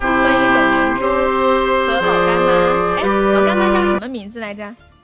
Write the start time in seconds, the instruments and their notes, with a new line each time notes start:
0.00 bassoon C3, clarinet E4, oboe G4, flute C5
0.99 bassoon C4, clarinet G4, oboe C5
2.00 bassoon F3, clarinet G#4, flute D5
3.00 bassoon G3, clarinet G4, oboe B4
3.51 clarinet F4